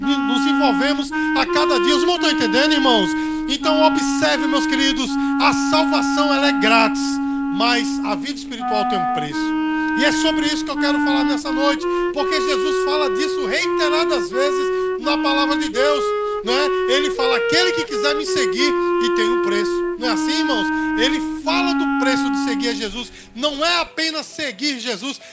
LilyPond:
\new Staff \with { instrumentName = "clarinet" } { \time 4/4 \tempo 4 = 84 cis'4. dis'8 f'4 dis'4~ | dis'4 cis'4 dis'4 cis'4~ | cis'1 | b4 dis'2 d'4 |
dis'8 f'8 fis'2 f'4 | fis'4 dis'4 gis'4 fis'4 | ais'4 gis'8 fis'8 f'2 | dis'2 cis'2 | }